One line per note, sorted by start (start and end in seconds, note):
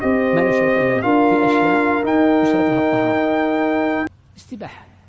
0.00 1.03 C4
0.00 1.02 G4
0.00 1.03 C5
0.00 1.01 D#5
1.01 2.03 D4
1.01 2.03 F4
1.01 4.07 A#4
1.01 2.03 F5
2.03 4.06 D#4
2.03 4.07 G5